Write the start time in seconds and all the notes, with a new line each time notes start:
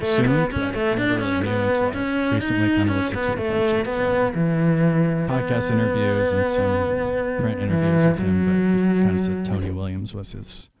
0.00 A3
0.26 B3
0.51 C#4
0.73 A3
0.97 D4
1.20 C#4
1.44 B3
1.93 C#4
2.40 D#4
2.87 C#4
3.14 B3
3.37 A3
3.85 B3
4.34 E3
5.29 B3
7.68 E3
8.17 F#3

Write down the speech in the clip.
assumed, but I never really knew until I recently kind of listened to a bunch of. Uh, podcast interviews and some print interviews with him, but he kind of said Tony Williams was his